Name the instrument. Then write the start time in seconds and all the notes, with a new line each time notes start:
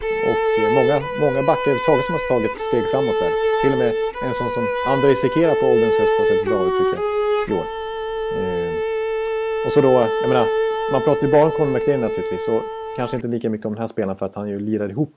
violin
0.01 A4
1.00 B4
2.58 A4
4.13 B4
5.42 A4
6.46 F#4
6.96 G#4
7.49 A4